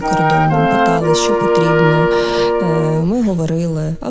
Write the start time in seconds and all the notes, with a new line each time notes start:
0.00 D#4 A#4 G5
0.49 A3 C4 C5 F5
0.99 A#3 F4 A#4 D5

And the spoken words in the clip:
кордоном, питали, що потрібно. Е, ми говорили, а